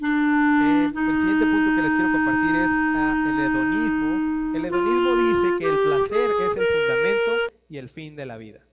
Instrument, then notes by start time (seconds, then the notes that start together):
clarinet
0.00 D4
0.92 D#4
4.69 F4
5.60 G4
6.09 G#4
6.56 A#4